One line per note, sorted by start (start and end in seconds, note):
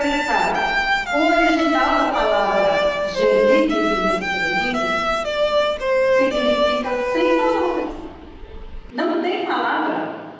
0.00 0.53 A5
0.54 1.06 G5
1.06 1.57 F5
1.57 2.10 E5
2.13 3.14 D5
3.14 3.67 C5
3.69 4.21 E5
4.21 4.73 G5
4.73 5.24 E5
5.24 5.77 D5
5.80 6.30 C5
6.30 6.83 D5
6.84 7.89 B4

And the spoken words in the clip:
expressar. O original da palavra gemidos inexprimíveis significa sem palavras. Não tem palavra.